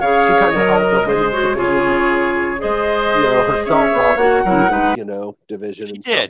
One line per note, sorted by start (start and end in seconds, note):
0.00 0.53 C#3
0.00 0.53 G#4
0.00 0.78 C#5
0.00 0.49 F5
0.49 1.04 F#3
0.49 1.05 A#4
0.49 1.27 D#5
0.82 1.07 A#4
1.04 1.56 G#3
1.04 1.32 G#4
1.04 1.57 C5
1.32 1.56 F#4
1.32 2.61 C#5
1.56 2.63 C#3
1.56 2.57 F4
1.56 2.61 G#4
2.57 3.66 G#3
2.57 4.14 G#4
2.57 3.64 C5
2.57 3.65 D#5
3.64 3.92 C#4
3.64 4.42 C#5
3.64 4.17 E5
3.92 4.15 B3
4.15 4.41 A#3
4.15 4.45 F#4
4.15 4.95 F#5
4.44 4.70 F#3
4.44 4.68 E4
4.44 4.71 A#4
4.68 4.95 G#3
4.68 4.94 D#4
4.68 4.95 B4